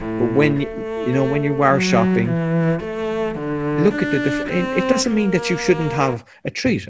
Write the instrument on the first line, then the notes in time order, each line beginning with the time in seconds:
cello
0.00 A2
0.58 A3
1.69 F#3
2.25 E3
2.80 A3
3.35 D3
3.91 D4
4.49 C4
5.06 A#3